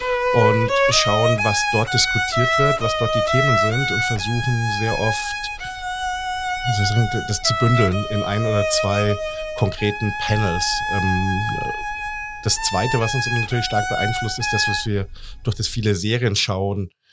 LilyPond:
\new Staff \with { instrumentName = "violin" } { \time 4/4 \tempo 4 = 129 b'4. cis''8 dis''4 gis''4 | fis''4 e''4 dis''4 e''4 | fis''4 gis''2. | fis''1 |
e''4 dis''2.~ | dis''4 gis''2.~ | gis''2. a''4 | gis''4 fis''2 gis''4 | }